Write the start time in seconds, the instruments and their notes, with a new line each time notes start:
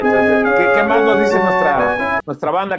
0.00 tuba C4, trombone G#4, horn D#5, trumpet G#5
0.44 tuba C#4, horn C#5, trumpet F5
0.88 tuba A3, trombone C#4, trumpet F#5
1.11 tuba G#3
1.30 tuba F#3, trombone F#4, trumpet A5
1.74 tuba B3, horn D5, trumpet G#5
1.98 tuba C#4, trombone E4, horn E5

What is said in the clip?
Entonces, ¿qué, más nos dice nuestra, nuestra banda?